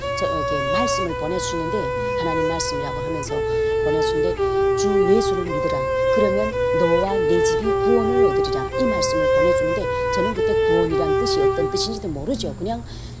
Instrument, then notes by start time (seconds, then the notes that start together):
violin
0.00 C#5
1.08 B4
3.28 A4
4.36 G4
5.47 C5
6.52 B4
7.09 A4
7.63 G4
8.71 C5
9.80 B4
10.36 A4
10.90 G4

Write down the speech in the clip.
저에게 말씀을 보내주시는데 하나님 말씀이라고 하면서 보내주는데 주 예수를 믿으라. 그러면 너와 내 집이 구원을 얻으리라. 이 말씀을 보내주는데 저는 그때 구원이란 뜻이 어떤 뜻인지도 모르죠. 그냥